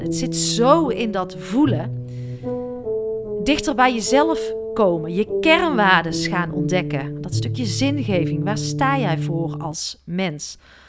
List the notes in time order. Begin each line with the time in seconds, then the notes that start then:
0.00 E3
0.82 F#3
1.64 B2
2.43 B3
2.83 A3
3.24 G#3
4.05 A3
5.28 G3
5.68 F3
6.09 E3
6.49 D3
7.30 A2
8.11 D3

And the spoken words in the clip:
Het zit zo in dat voelen. Dichter bij jezelf komen, je kernwaardes gaan ontdekken. Dat stukje zingeving, waar sta jij voor als mens?